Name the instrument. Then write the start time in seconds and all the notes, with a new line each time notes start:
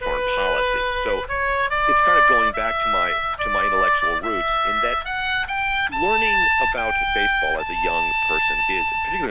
oboe
0.00 B4
1.28 C#5
1.69 D5
2.53 E5
3.38 D5
4.22 E5
5.04 F#5
5.47 G5
5.91 A5
6.76 G5
7.58 A5